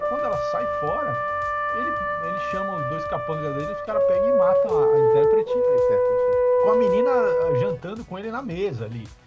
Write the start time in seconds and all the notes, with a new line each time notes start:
0.00 D5
3.90 C#5
4.68 A4
5.47 B4